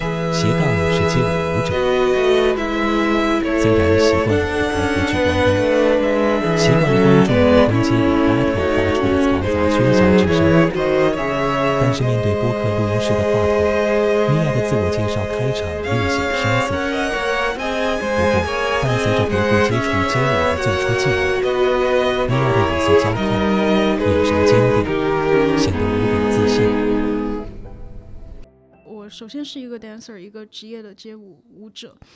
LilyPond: <<
  \new Staff \with { instrumentName = "violin" } { \time 4/4 \tempo 4 = 70 e''2 dis''4 e''4 | cis''4 fis''2 e''4~ | e''8 d''8 cis''2 c''4 | cis''8 dis''8 e''4 dis''2~ |
dis''2~ dis''8 f''4 fis''8~ | fis''8 gis''2 fis''8 e''4 | fis''4 dis''4 cis''4 dis''4 | b'4 ais'4 gis'2 | }
  \new Staff \with { instrumentName = "violin" } { \time 4/4 b'1 | a'2 b'4. gis'8 | a'8 b'8 e'4 fis'4 gis'4~ | gis'8 c''8 cis''4 c''2~ |
c''2~ c''8 cis''4~ cis''16 dis''16 | cis''8 dis''8 c''8 cis''8 dis''8 c''8 cis''4~ | cis''4 b'4 ais'8 gis'8 ais'4 | gis'4 g'4 dis'2 | }
  \new Staff \with { instrumentName = "viola" } { \time 4/4 gis'2 fis'4 e'4~ | e'4 d'2. | cis'8 b8 cis'4 dis'8 cis'8 dis'4 | e'8 fis'8 gis'2.~ |
gis'2.~ gis'8 ais'8~ | ais'8 gis'2.~ gis'8 | fis'2 g'8 gis'8 dis'4~ | dis'4. cis'8 b2 | }
  \new Staff \with { instrumentName = "cello" } { \time 4/4 e2 b8 a8 gis4 | a4 d'8 cis'8 b8 a8 gis8 e8 | fis8 gis8 a2 gis8 fis8 | e8 dis8 cis4 gis2~ |
gis2~ gis8 cis'8 c'8 cis'8 | ais8 c'8 gis8 ais8 c'8 gis8 cis'8 b8 | ais4 b4 e'4 g4 | gis4 dis4 gis,2 | }
>>